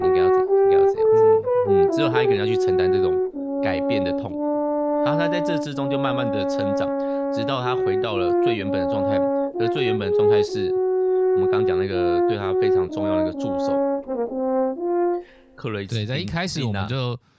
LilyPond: \new Staff \with { instrumentName = "horn" } { \time 4/4 \tempo 4 = 126 fis'4 g'4 a'4 b'8 g'8 | e'8 a'16 g'16 fis'2 cis'4~ | cis'4 d'2. | cis'1 |
fis'4 f'4 cis'2 | f'8 fis'8 gis'4 fis'2~ | fis'4 f'4 fis'4 dis'4 | cis'4. c'16 ais16 c'4 f'4 | }